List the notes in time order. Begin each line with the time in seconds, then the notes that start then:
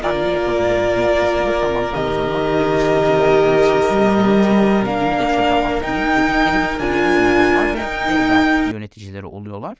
0.00 A#3 F4 A#4 D5
1.94 D#3 G4 D#5
3.90 G3
4.85 A#3 D4 F5
5.81 D#4 G5
6.78 D4 F4 G#5
7.75 D#4 G5